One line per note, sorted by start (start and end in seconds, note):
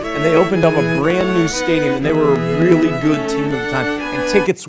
0.00 0.51 A3
0.00 1.49 E4
0.00 0.50 C#5
0.00 0.53 E5
0.51 1.03 E3
0.51 1.00 G#4
0.51 1.02 G#5
1.01 1.50 A3
1.01 1.51 C#5
1.01 2.02 F#5
1.50 2.00 B3
1.50 1.99 D#4
1.50 2.00 B4
2.00 3.01 E3
2.00 2.99 B3
2.00 2.99 G#4
2.00 3.51 E5
2.99 3.49 A3
2.99 3.49 C#4
2.99 4.00 A4
3.49 3.99 D4
3.49 4.47 D4
3.49 3.99 F#5
3.99 4.47 B3
3.99 4.47 B4
3.99 4.47 G#5